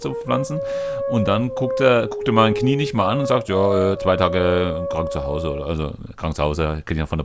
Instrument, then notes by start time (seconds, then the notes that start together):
horn
0.00 A#4
0.25 C5
0.46 C#5
1.46 C5
1.97 G#4
2.94 C#5
3.47 D#5
3.94 C#5